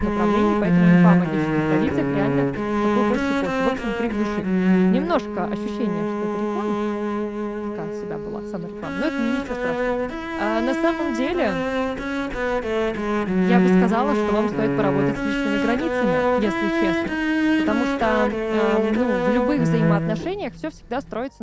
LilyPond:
\new Staff \with { instrumentName = "cello" } { \time 4/4 \tempo 4 = 95 gis4 f4 dis4 cis4 | gis4 cis'8 c'8 ais8 gis8 fis4 | gis1~ | gis2 cis'4 b4 |
e'2 c'4 cis'8 b8 | a8 gis8 fis4 gis4 cis4 | cis'4 b4 e'4 dis'4 | cis'8 b8 a4 b4 e4 | }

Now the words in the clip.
направлений, поэтому инфа о магических традициях реально какой хочешь эпохи. В общем, крик души. Немножко ощущение, что это реклама. Такая себя была, самореклама. Но это ничего страшного. А, на самом деле, я бы сказала, что вам стоит поработать с личными границами, если честно. Потому что, э, ну, в любых взаимоотношениях все всегда строится